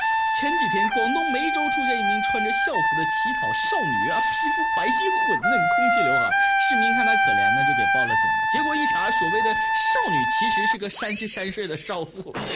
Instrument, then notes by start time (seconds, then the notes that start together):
trumpet
0.00 A5
0.90 G5
2.72 A5
5.42 F5
6.30 G5
8.06 A5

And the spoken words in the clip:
前几天，广东梅州出现一名穿着校服的乞讨少女啊，皮肤白皙混嫩，空气刘海。市民看她可怜呢，就给报了警了。结果一查，所谓的少女其实是个三十三岁的少妇，